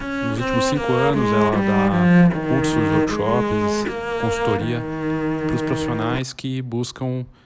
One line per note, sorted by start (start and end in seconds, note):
0.00 0.38 C#4
0.39 0.76 C4
0.76 1.14 A#3
1.14 1.52 G#3
1.55 1.92 G3
1.92 2.30 F3
2.33 3.08 D#3
3.08 3.85 G#3
3.87 4.60 A#3
4.60 6.14 D#3